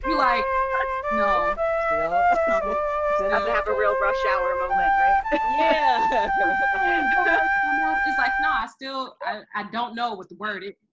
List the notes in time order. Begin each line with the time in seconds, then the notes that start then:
0.02 C5
1.02 D5
1.56 E5
2.10 F5
2.35 E5
2.60 D5
3.67 C5
4.69 G5
5.23 A5
6.27 G5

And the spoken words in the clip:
You like no. Still. no. still Have have a real rush hour moment, right? Yeah. It's like, no, I still, I, I don't know what the word is.